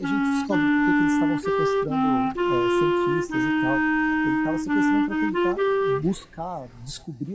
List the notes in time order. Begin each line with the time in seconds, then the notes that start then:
0.00 C#4
0.49 D4
1.42 G4
1.87 C4
2.34 F4
3.29 D#4
4.66 D4
5.08 D#4
5.32 F4
5.55 G4